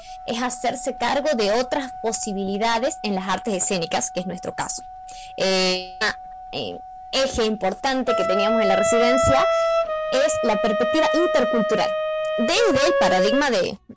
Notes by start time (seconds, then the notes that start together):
0.00 F#5
8.06 E5
9.85 D#5
12.55 C#5